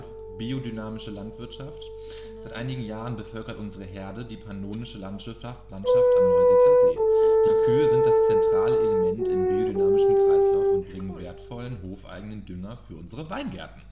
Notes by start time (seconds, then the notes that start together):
0.00 A4
5.84 B4
6.96 A4
9.18 F#4
9.74 G4